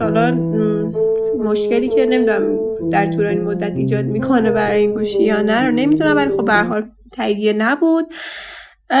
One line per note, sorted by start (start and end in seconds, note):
0.00 0.92 E3
0.92 1.37 A3
1.37 1.84 G#3
1.87 2.79 A3
2.79 3.26 E3
3.28 3.74 F3
3.74 4.18 C3
4.18 4.42 C4
4.42 4.65 A#3
4.66 5.11 G#3
5.11 5.58 G3
5.58 6.03 D#3
6.03 6.26 G#3
6.27 6.51 G3
6.53 6.73 F3